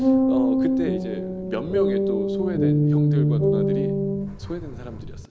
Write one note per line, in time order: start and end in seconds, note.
0.00 0.84 C4
0.84 1.69 F#3
1.71 2.54 G3
2.54 3.38 D3
3.38 4.23 G3